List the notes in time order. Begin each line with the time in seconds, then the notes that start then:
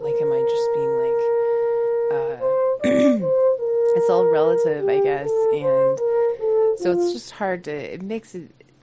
0.00 A#4
2.39 C5
2.79 D5
3.20 C5
3.58 A#4
4.78 G4
5.21 A4
5.61 C5
5.98 A#4
6.39 A4
6.79 F4